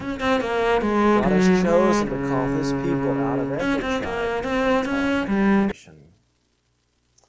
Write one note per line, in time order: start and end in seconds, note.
0.00 0.20 C#4
0.20 0.40 C4
0.40 0.81 A#3
0.81 1.23 G#3
1.24 1.65 F#3
1.65 2.07 G#3
2.07 3.59 C#3
3.59 3.80 C#4
3.81 4.02 C4
4.03 4.43 A#3
4.43 4.85 C4
4.85 5.26 C#4
5.27 5.68 G3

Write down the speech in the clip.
God has chosen to call his people out of every tribe and tongue and nation.